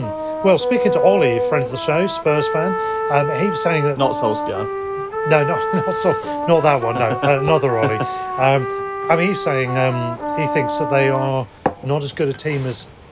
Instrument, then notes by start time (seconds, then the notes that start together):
trombone
0.00 D#4
0.57 B3
1.71 E4
2.25 A4
3.99 D4
4.53 G4
5.11 A4
6.24 D4
6.53 E4
6.81 F#4
7.35 G4
7.67 F#4
8.53 G4
9.66 F#4
9.90 E4
10.19 D4